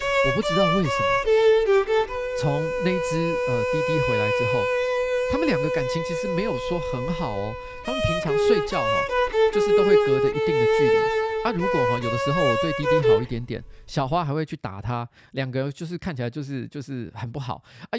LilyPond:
\new Staff \with { instrumentName = "violin" } { \time 4/4 \tempo 4 = 145 cis''4 d''4 cis''4 a'4 | g'8 a'8 b'2.~ | b'1~ | b'1~ |
b'2. dis''4 | gis'4 cis''4 b'8 a'8 gis'4~ | gis'4 a'2. | b'4 cis''2 b'8 a'8 | }